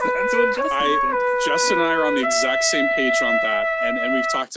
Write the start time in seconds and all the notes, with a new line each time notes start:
0.00 B4
0.57 C#5
1.12 B4
2.22 E5